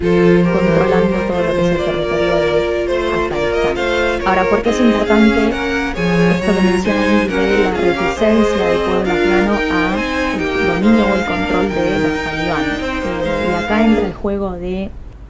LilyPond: <<
  \new Staff \with { instrumentName = "violin" } { \time 4/4 \tempo 4 = 136 c''1 | d''2~ d''8 c''4 d''8 | dis''8 f''4 cis''4 dis''4 f''8~ | f''8 fis''4 gis''4 ais''4 gis''8~ |
gis''8 fis''4 f''4 dis''4.~ | dis''8 f''4 g''4 gis''4 g''8~ | g''8 f''2 g''4.~ | g''2 f''2 | }
  \new Staff \with { instrumentName = "violin" } { \time 4/4 a'4 ais'4 a'8 ais'8 c''4~ | c''8 ais'2 c''4 ais'8~ | ais'8 c''4 ais'4 gis'4.~ | gis'8 ais'4 cis''2 c''8~ |
c''8 ais'4 gis'8 ais'8 c''4.~ | c''8 ais'2 c''4 g'8~ | g'8 c''4 ais'2~ ais'8~ | ais'4 c''2 ais'8 gis'8 | }
  \new Staff \with { instrumentName = "viola" } { \time 4/4 f'4 g'2 f'4~ | f'1~ | f'2~ f'8 dis'4 cis'8~ | cis'4. gis'4 fis'8 f'8 dis'8~ |
dis'8 cis'8 dis'8 f'8 g'8 gis'4.~ | gis'8 f'4 dis'2~ dis'8~ | dis'4. d'4 dis'4.~ | dis'2. d'4 | }
  \new Staff \with { instrumentName = "cello" } { \time 4/4 f4. e8 f8 g8 a8 f8 | ais2~ ais8 a4 ais8~ | ais8 a4 ais4 c'4 cis'8~ | cis'8 ais4 f4 fis4 gis8~ |
gis8 ais8 c'8 cis'4 gis4 c'8~ | c'8 d'4 dis'4 c'4 ais8~ | ais8 gis4 ais4 dis4 dis'8~ | dis'8 d'8 c'8 ais8 gis4 ais4 | }
>>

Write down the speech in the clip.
controlando todo lo que es el territorio de Afganistán. Ahora, ¿por qué es importante esto que menciona Indy de la reticencia del pueblo afgano a el dominio o el control de los talibán? Eh, y acá entra el juego de,